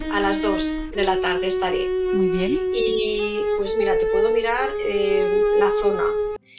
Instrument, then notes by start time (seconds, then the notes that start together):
viola
0.00 D#4
0.93 F#4
3.19 G#4
3.64 A4
4.56 G#4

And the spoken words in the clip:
a las 2 de la tarde estaré. Muy bien. Y pues mira, te puedo mirar la zona,